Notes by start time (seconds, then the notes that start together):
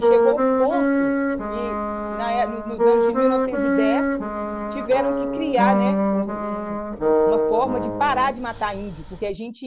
0.00 A#3
0.35 C4
0.68 C#4
1.38 G#3
2.77 A#3
3.13 C4
3.51 C#4
4.19 G#3
4.89 C#3
5.57 G3
6.26 G#3
6.99 D#3
7.63 G#2